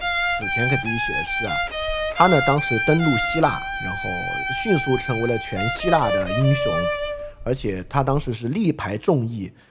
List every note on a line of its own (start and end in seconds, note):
0.00 0.41 F5
0.41 0.84 G5
0.84 1.26 G#5
1.26 1.47 G5
1.47 1.68 F5
1.71 2.14 D#5
2.15 2.57 F5
2.57 2.99 G5
2.99 3.42 F5
3.43 5.56 G5
5.56 5.77 F5
5.79 6.00 D#5
6.02 6.23 D5
6.26 6.43 D#5
6.43 7.30 D5